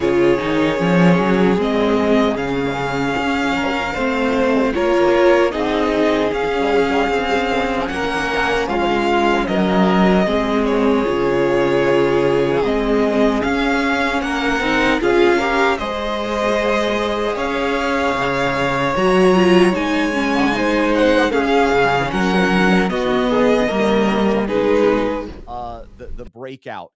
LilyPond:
<<
  \new Staff \with { instrumentName = "violin" } { \time 4/4 \tempo 4 = 76 cis''2 dis''4 f''4~ | f''2 cis''4 dis''4 | f''2 fis''4 f''4 | dis''4. cis''2~ cis''8 |
dis''4 f''4 fis''4 f''4 | dis''2 f''2 | ais''4 gis''4. fis''8 f''4 | fis''4 dis''2 b'4 | }
  \new Staff \with { instrumentName = "violin" } { \time 4/4 gis'1~ | gis'8 ais'8 c''4 ais'4 gis'4~ | gis'2 ais'4 f'4 | ais'4 gis'2.~ |
gis'2 ais'4 gis'8 ais'8 | c''2 cis''2~ | cis''2 c''4 gis'4 | ais'4 fis'8 gis'8 ais'4 gis'4 | }
  \new Staff \with { instrumentName = "viola" } { \time 4/4 f'8 dis'8 cis'4 c'4 cis'4~ | cis'4 c'4 f'4 dis'4 | cis'1~ | cis'4 c'4 f'2 |
c'4 cis'4. dis'8 f'8 g'8 | gis'1 | fis'8 f'8 dis'8 cis'8 dis'4 cis'4~ | cis'4 b4 ais4 dis'4 | }
  \new Staff \with { instrumentName = "cello" } { \time 4/4 cis8 dis8 f8 fis8 gis4 cis4 | cis'4 a4 ais4 c'4 | cis'4 c'4 ais4 gis4 | fis4 gis4 cis2 |
gis4 cis'4 ais8 c'8 cis'4 | gis2 cis'4 cis4 | fis4 gis2 cis'8 cis8 | fis4 b4 g4 gis4 | }
>>